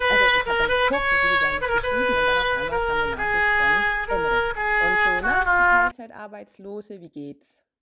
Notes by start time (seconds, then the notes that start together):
0.00 B4
0.45 A#4
0.68 B4
0.92 C#5
1.61 B4
1.68 A#4
1.83 B4
2.71 A#4
3.17 G#4
4.08 A#4
4.56 G#4
5.22 F#4
5.44 F4